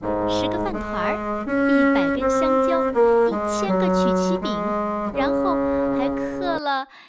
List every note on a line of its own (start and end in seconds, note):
0.02 0.73 G#2
0.73 1.45 G#3
1.45 2.19 C#4
2.20 2.93 C4
2.94 3.30 A#3
3.30 3.67 G#3
3.67 4.40 F#3
4.40 5.12 G#3
5.12 6.58 C#3